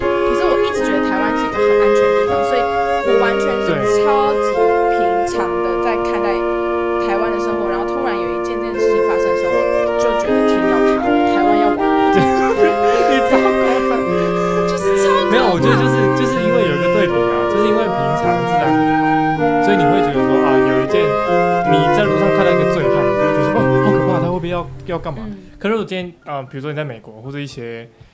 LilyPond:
<<
  \new Staff \with { instrumentName = "flute" } { \time 4/4 \tempo 4 = 79 cis''4 dis''2 f''4 | dis''2 f''4 d''4~ | d''2.~ d''8 c''8~ | c''8 d''4 dis''4 f''4 g''8~ |
g''8 f''4 dis''8 d''2~ | d''8 c''2 d''4 dis''8 | f''8 g''4 f''4 dis''4. | f''4 dis''4 d''4 c''4 | }
  \new Staff \with { instrumentName = "violin" } { \time 4/4 gis'4. ais'8 c''4 cis''4~ | cis''4 c''2 ais'4~ | ais'2.~ ais'8 c''8~ | c''4 ais'8 gis'8 g'8 f'4 ais'8 |
c''2.~ c''8 b'8~ | b'8 g'4 c''4 ais'4.~ | ais'2 gis'8 g'4 c''8~ | c''8 b'8 c''4 b'4 g'4 | }
  \new Staff \with { instrumentName = "clarinet" } { \time 4/4 f'4 dis'4 gis'2 | ais'4 gis'4 f'2~ | f'1~ | f'4. dis'4 ais'8 gis'8 g'8~ |
g'8 gis'4 g'4 gis'4 g'8 | f'8 dis'4 f'2 ais8~ | ais8 dis'4 d'4 dis'4 gis'8~ | gis'8 g'16 f'16 g'4 f'8 dis'4. | }
  \new Staff \with { instrumentName = "tuba" } { \time 4/4 cis'4 c'4 gis4 cis'4 | g4 gis4 a4 ais4~ | ais2.~ ais8 a8~ | a8 ais4 c'4 d'4 dis'8 |
c'8 gis8 ais8 c'4 f4 g8~ | g8 c4 f4 ais8 gis8 fis8 | f8 dis4 ais4 c'4 gis8 | f8 d8 dis8 f8 g4 c4 | }
>>